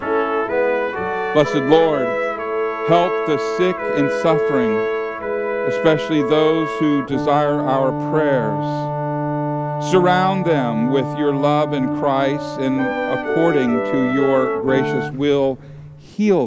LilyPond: <<
  \new Staff \with { instrumentName = "trumpet" } { \time 4/4 \tempo 4 = 127 a'4 b'4 d''2 | e''4 cis''2. | b'4 cis''2 b'4~ | b'4 cis''2 fis''4~ |
fis''1~ | fis''1~ | fis''2. g''4 | fis''4 e''2 fis''4 | }
  \new Staff \with { instrumentName = "horn" } { \time 4/4 e'2 a'4 b'8 a'8 | b'4 a'2. | b'4 a'2 b'4~ | b'4 a'2.~ |
a'1~ | a'1~ | a'2. b'4 | fis'4 b'4 a'2 | }
  \new Staff \with { instrumentName = "trombone" } { \time 4/4 cis'4 b4 fis'4 e'4~ | e'1~ | e'1~ | e'2. d'4~ |
d'1~ | d'1~ | d'1~ | d'2 cis'4 a4 | }
  \new Staff \with { instrumentName = "tuba" } { \time 4/4 a4 gis4 fis4 gis4~ | gis4 a2. | gis4 a2 gis4~ | gis4 a2 d4~ |
d1~ | d1~ | d4 d'4 cis'4 b4 | a4 g4 a4 d4 | }
>>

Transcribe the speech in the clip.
Blessed Lord, help the sick and suffering especially those who desire our prayers. Surround them with your love in Christ, and according to your gracious will, heal